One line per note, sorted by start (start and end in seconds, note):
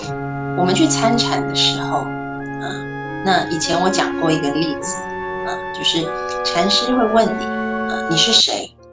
0.00 3.61 C#3
0.00 3.04 C#4
0.00 3.64 G#4
0.00 2.39 F5
2.39 4.79 G#5
3.05 3.65 D#4
3.61 4.81 C#4
3.61 4.84 F4
3.61 6.00 C#5
4.80 6.00 F#3
4.80 8.40 F#4
4.80 6.00 A5
6.00 7.20 B3
6.00 7.21 D5
6.00 7.24 G#5
7.21 8.40 A3
7.21 8.40 C#5
7.21 8.40 F#5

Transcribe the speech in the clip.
我们去参禅的时候，啊，那以前我讲过一个例子，啊，就是禅师会问你，啊，你是谁？